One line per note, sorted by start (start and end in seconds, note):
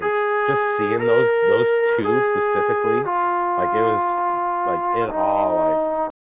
0.01 0.99 G#4
0.99 2.01 A#4
2.03 3.05 G#4
3.05 5.08 F4
5.10 6.10 D#4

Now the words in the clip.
and just seeing those those two specifically, like it was like in awe. Like